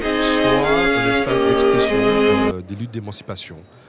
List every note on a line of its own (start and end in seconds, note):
0.00 0.63 C4
0.00 0.63 D#4
0.00 1.27 G#4
0.00 0.63 D#5
0.63 1.88 C#4
0.63 1.27 C#4
0.63 1.26 F5
1.27 1.90 A#3
1.27 1.89 G4
1.27 2.51 D#5
1.88 2.51 G#3
1.88 2.51 C4
1.88 2.51 G#4